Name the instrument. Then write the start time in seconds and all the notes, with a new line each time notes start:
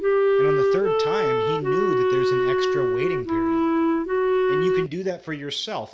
clarinet
0.00 G4
0.80 A4
1.61 F#4
3.24 E4
4.05 F#4